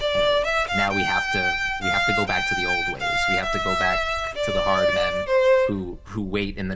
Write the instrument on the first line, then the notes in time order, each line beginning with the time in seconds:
violin
0.00 D5
0.44 E5
0.68 F5
0.90 G5
1.81 F5
2.26 G5
3.00 F5
3.42 E5
4.35 D5
5.26 C5